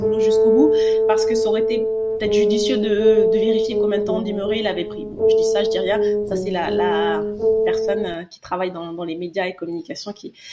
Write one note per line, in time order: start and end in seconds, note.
0.00 2.21 A3
2.23 2.97 G#3
2.97 3.69 A3
3.69 4.06 G#3
4.06 4.42 F#3
4.42 5.16 G#3
5.19 5.91 A3
5.91 6.28 G#3
6.30 6.65 F#3
6.65 7.39 G#3
7.39 8.13 A3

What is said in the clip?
boulot jusqu'au bout parce que ça aurait été peut-être judicieux de, de, vérifier combien de temps Dimuré il avait pris. Bon, je dis ça, je dis rien. Ça, c'est la, la personne euh, qui travaille dans, dans les médias et communications qui,